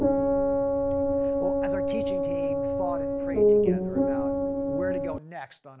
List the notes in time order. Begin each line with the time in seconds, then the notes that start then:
0.00 C#4
3.34 G#3
3.64 F#3
3.95 C#4